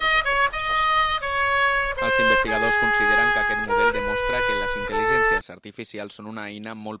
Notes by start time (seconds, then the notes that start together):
0.00 D#5
0.24 C#5
0.52 D#5
1.21 C#5
1.96 C5
2.46 G#4
3.68 A#4
3.92 B4
4.91 A4